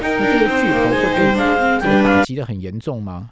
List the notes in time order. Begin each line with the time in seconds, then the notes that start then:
0.00 D#4 A#4 G5
0.21 D4
0.46 C4 C5
0.71 A#3
0.91 G#3 G#5
1.13 G3 G5
1.34 G#3 D4 F5
1.58 C4
1.79 G3 D4 B4 G5
2.05 F5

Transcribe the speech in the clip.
那这些巨头会被这个打击的很严重吗？